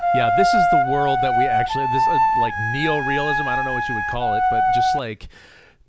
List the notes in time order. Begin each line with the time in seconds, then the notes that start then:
0.00 F5
0.83 F#5
1.68 A5
2.48 G#5
4.18 F#5